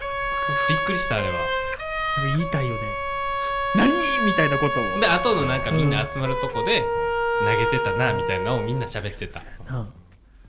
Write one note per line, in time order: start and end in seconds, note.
0.00 1.16 C#5
1.16 1.76 C5
1.78 2.37 D#5
2.38 6.23 C#5
6.23 6.53 B4
6.53 8.90 A#4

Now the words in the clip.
わかる。びっくりした、あれは。でも言いたいよね。何みたいなことを。で、後のなんかみんな集まるとこでう、投げてたな、みたいなのをみんな喋ってた。なあ